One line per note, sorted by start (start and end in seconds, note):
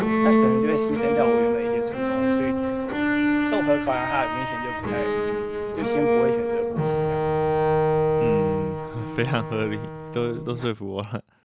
0.00 0.96 A3
0.96 1.93 A#3
1.93 2.89 C4
2.91 3.87 D4
3.87 4.83 D#4
4.85 5.81 G#3
5.81 6.77 A#3
6.77 10.64 D#3